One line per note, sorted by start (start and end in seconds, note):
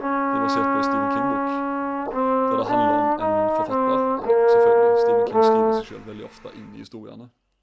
0.00 2.11 C#4
2.11 2.64 C4
2.67 3.19 D4
3.19 3.68 D#4
3.68 4.21 C4
4.25 5.30 A#3
5.31 5.83 A3